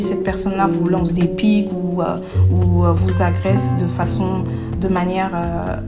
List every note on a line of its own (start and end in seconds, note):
0.00 0.57 F#3
0.57 1.15 E3
1.16 2.31 F#3
2.32 3.48 F#2
3.48 4.63 B2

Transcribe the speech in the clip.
cette personne-là vous lance des pics ou, ou vous agresse de façon, de manière